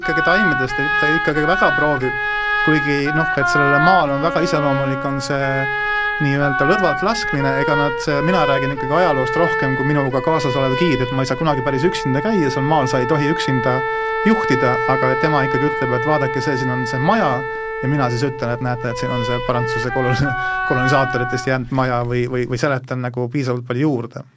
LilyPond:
\new Staff \with { instrumentName = "oboe" } { \time 4/4 \tempo 4 = 89 fis'4 gis'4 fis'4 gis'4~ | gis'8 fis'8 f'4 cis'2 | gis'4. fis'4 gis'8 ais'4 | b'4 a'2 b'4~ |
b'4 a'2.~ | a'1~ | a'1 | b'4 a'8 g'8 fis'2 | }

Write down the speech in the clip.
ikkagi taimedest, ta ikkagi väga proovib, kuigi noh, et sellele maal on väga iseloomulik, on see nii-öelda lõdvalt laskmine, ega nad, mina räägin ikkagi ajaloost rohkem kui minuga kaasas olev giid, et ma ei saa kunagi päris üksinda käia, seal maal sa ei tohi üksinda juhtida, aga tema ikkagi ütleb, et vaadake, see siin on see maja ja mina siis ütlen, et näete, et siin on see Prantsuse kolon-, kolonisaatoritest jäänud maja või, või, või seletan nagu piisavalt palju juurde.